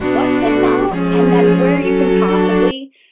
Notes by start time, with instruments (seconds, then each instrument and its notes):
0.00 cello B2, viola B3, violin D4 F#4
0.42 viola A3
0.90 cello F3, viola G#3, violin C#4 G#4
1.80 viola F#3, cello F#3, violin A4
2.28 viola D4, violin F#4